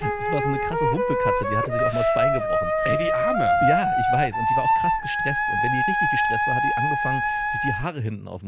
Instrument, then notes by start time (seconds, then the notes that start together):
flute
0.01 G#4
0.71 A#4
0.95 B4
1.42 C#5
1.68 D#5
1.92 E5
2.38 D#5
3.34 F5
3.79 F#5
4.32 A5
5.00 G#5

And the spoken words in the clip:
Das war so eine krasse Humpelkatze, die hatte sich auch mal das Bein gebrochen. Ey, die Arme. Ja, ich weiß. Und die war auch krass gestresst. Und wenn die richtig gestresst war, hat die angefangen, sich die Haare hinten auf dem